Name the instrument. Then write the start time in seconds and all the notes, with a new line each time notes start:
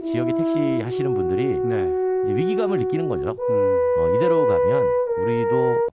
horn
0.00 E4
0.84 F#4
3.38 B4
5.07 A#4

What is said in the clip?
지역에 택시 하시는 분들이 네. 이제 위기감을 느끼는 거죠. 음. 어, 이대로 가면 우리도